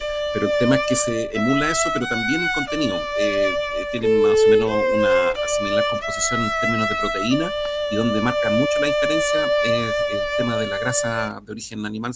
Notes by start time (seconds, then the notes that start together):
0.00 D5
1.34 E5
2.00 F#5
2.67 D5
4.02 A4
4.67 C5
5.35 D5
6.01 E5
7.30 D5